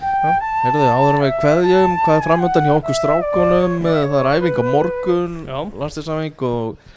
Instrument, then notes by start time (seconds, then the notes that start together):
flute
0.00 G5
0.40 A5
1.20 E5
1.62 A5
2.22 G#5
2.38 F#5
2.82 E5
3.20 D5
3.59 C#5
3.83 D5
3.92 E5
4.02 C#5
4.39 B4